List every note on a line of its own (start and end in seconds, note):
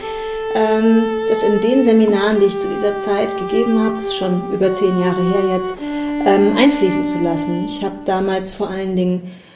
0.00 2.31 A4
2.33 4.62 G4
4.62 5.77 F#4
5.77 8.08 D4